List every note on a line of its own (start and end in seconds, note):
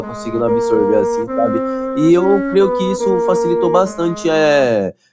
0.00 0.43 G#3
0.45 1.26 A#3
1.26 2.12 C4
2.16 2.58 C#4
2.58 2.98 B3
2.98 3.83 A#3
3.83 4.68 G#3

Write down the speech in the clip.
tá conseguindo absorver assim, sabe? E eu creio que isso facilitou bastante é,